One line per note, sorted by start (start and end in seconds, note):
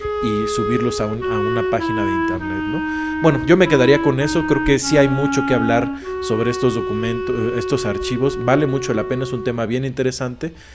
0.00 1.18 G#4
1.18 1.78 F#4
1.78 2.37 E4
2.37 3.57 D#4
3.62 4.17 E4
4.17 4.77 D#4
4.80 6.00 C#4
6.01 9.59 F#4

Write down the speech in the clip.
y subirlos a, una página de internet, ¿no? Bueno, yo me quedaría con eso, creo que sí hay mucho que hablar sobre estos documentos, estos archivos, vale mucho la pena, es un tema bien interesante